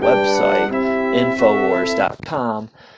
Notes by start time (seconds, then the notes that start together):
0.00 G3 D4 B4 G5
0.35 F#5
0.68 C4 E4 G4 E5
1.38 F#4 A4
1.72 E4